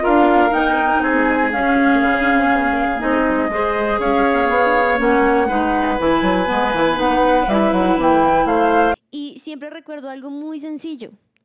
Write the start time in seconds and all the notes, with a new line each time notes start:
0.00 F4 A#4 F5
0.06 D4
0.50 D#4 G5
1.02 C4 G#4 G#5
1.51 C#4 F5
2.01 C#3
2.98 C4 D#4 D#5
3.48 G#3 G#4 C5
3.98 C#4 C#5 F5
4.49 B3
4.97 A#3 C#4 F#5
5.47 G#3 D#4 B4
5.98 E3 E4 G#5
6.21 F#3
6.45 G#3 B3
6.73 E3 E4
6.94 B3 D#4 F#5
7.47 G3 E4 E5
7.72 F#3 F#5
7.98 E3 G5
8.45 A3 C5 F5